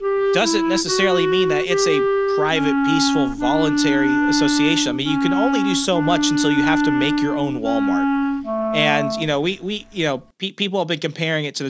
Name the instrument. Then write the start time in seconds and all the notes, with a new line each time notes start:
clarinet
0.00 G4
0.40 E4
0.85 F#4
1.66 G4
2.50 C#4
3.37 D4
5.01 C#4
5.92 D4
7.60 C#4
8.42 A3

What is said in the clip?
doesn't necessarily mean that it's a private, peaceful, voluntary association. I mean, you can only do so much until you have to make your own Walmart. And you know, we we you know, pe- people have been comparing it to the